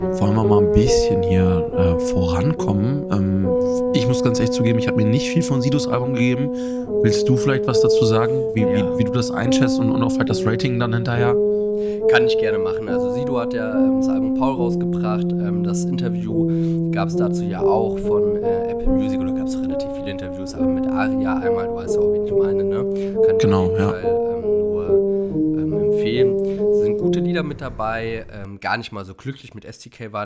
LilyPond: \new Staff \with { instrumentName = "tuba" } { \time 4/4 \tempo 4 = 70 fis8 gis8 ais4 b4 fis4 | b1 | gis4 a4 b4 c'4 | fis4 gis4 a4 b4 |
c'4 f2 e4 | f8 g8 gis8 ais8 c'4 cis'4 | c'4 ais8 gis8 g4 a4 | ais8 gis8 g8 dis8 gis8 g8 gis8 f8 | }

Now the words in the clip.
wollen wir mal ein bisschen hier äh, vorankommen. Ähm, mhm. Ich muss ganz ehrlich zugeben, ich habe mir nicht viel von Sidos Album gegeben. Willst du vielleicht was dazu sagen, wie, ja. wie, wie, du das einschätzt und, und auch vielleicht das Rating dann hinterher? Kann ich gerne machen. Also Sido hat ja ähm, das Album Paul rausgebracht. Ähm, das Interview gab es dazu ja auch von äh, Apple Music oder gab es relativ viele Interviews, aber mit Aria einmal, du weißt ja auch, wen ich meine, ne? Kann ich genau, auf jeden ja. Fall ähm, nur ähm, empfehlen. Es sind gute Lieder mit dabei, ähm, gar nicht mal so glücklich mit STK war